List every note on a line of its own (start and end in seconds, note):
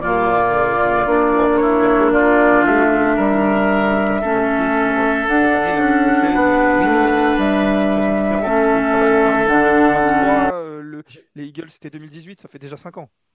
0.00 1.05 A#2
0.00 1.06 A#3
0.00 1.59 F4
0.00 1.57 D5
1.05 2.63 A#3
1.05 4.21 D4
1.57 2.12 E4
1.57 2.09 C#5
2.12 3.16 F4
2.12 2.64 D5
2.65 3.17 A3
2.65 5.27 E5
3.16 4.22 G3
3.16 4.21 A#4
4.21 5.27 A3
4.21 5.27 C#4
4.21 6.31 A4
5.27 5.78 D4
5.27 8.43 D4
5.27 7.38 F#5
5.78 6.31 C#4
6.32 6.83 B3
6.32 8.42 B4
6.83 7.36 A3
7.37 8.42 G3
7.37 9.47 E5
8.42 9.47 A3
8.42 9.47 C#4
8.42 10.50 A4
9.47 10.50 D3
9.47 10.00 D4
9.47 10.50 F#5
10.02 10.50 C#4